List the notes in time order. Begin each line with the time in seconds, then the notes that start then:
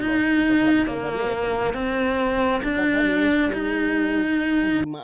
0.00 D#4
0.86 A#3
1.73 C4
2.63 D4
3.53 D#4